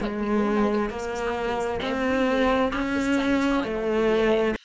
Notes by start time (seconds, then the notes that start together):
0.00 G#3
0.89 A#3
1.81 C4
2.72 C#4
3.63 A3